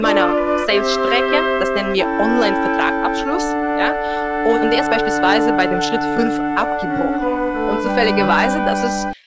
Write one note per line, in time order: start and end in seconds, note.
0.00 0.65 D4
0.00 0.68 F4
0.00 0.35 A4
0.00 0.66 D5
0.36 0.67 B4
0.66 1.98 C4
0.66 1.95 G4
0.66 1.97 C5
0.66 1.97 E5
1.95 3.27 C#4
1.95 3.26 E4
1.95 7.19 A4
1.95 3.26 G5
3.26 4.56 D4
3.26 9.13 D4
3.26 7.82 F#5
4.56 6.52 D3
6.54 6.87 D4
6.87 7.18 C#4
7.18 7.51 B3
7.18 9.13 B4
7.53 7.82 A3
7.82 9.12 G3
7.82 9.13 G5